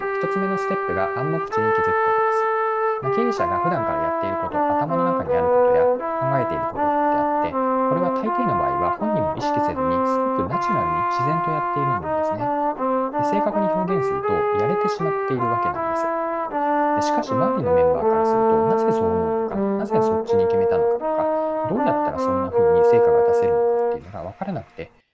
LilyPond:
\new Staff \with { instrumentName = "trombone" } { \time 4/4 \tempo 4 = 80 g'2 a'2 | g'8 f'8 e'4 d'8 c'8 b4 | e'4 d'4 c'4 f'4 | dis'8 d'8 c'4 f'2 |
dis'8 d'8 c'8 d'8 dis'8 g'8 gis'4 | g'8 f'8 e'4 d'4 c'8 b8 | a2 g8 a8 ais4 | dis'4 d'8 c'8 ais2 | }